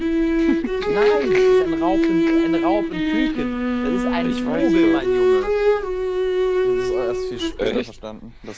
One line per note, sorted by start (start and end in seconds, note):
0.00 0.62 E4
0.66 0.81 F#4
0.81 1.23 G#4
1.24 1.65 F#4
1.65 2.90 E4
2.92 3.34 D#4
3.34 4.58 B3
4.58 5.00 E4
5.01 5.42 F#4
5.42 5.82 G#4
5.82 7.39 F#4
7.40 7.50 E4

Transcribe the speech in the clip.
Nein, das ist ein Raupen, ein Raupenküken. Das ist ein Ich Vogel, mein Junge. Ich habe das auch erst viel später Echt? verstanden, dass